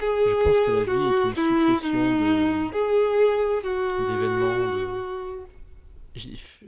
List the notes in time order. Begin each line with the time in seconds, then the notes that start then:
0.00 G#4
0.87 F#4
1.36 E4
1.82 D#4
2.72 G#4
3.63 F#4